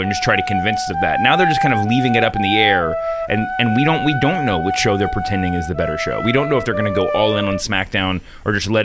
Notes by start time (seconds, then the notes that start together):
0.00 F#5
0.92 G5
1.84 F#5
2.33 G5
2.80 E5
3.26 F#5
5.73 E5
6.70 D5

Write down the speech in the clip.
and just try to convince us of that. Now they're just kind of leaving it up in the air, and and we don't we don't know which show they're pretending is the better show. We don't know if they're going to go all in on SmackDown or just let